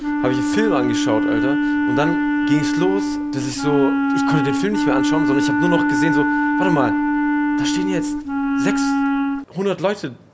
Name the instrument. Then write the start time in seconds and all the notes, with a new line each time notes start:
clarinet
0.00 D4
3.54 C#4
4.68 D4
8.24 C#4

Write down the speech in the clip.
habe ich einen Film angeschaut, Alter. Und dann ging es los, dass ich so, ich konnte den Film nicht mehr anschauen, sondern ich habe nur noch gesehen, so, warte mal, da stehen jetzt 600 Leute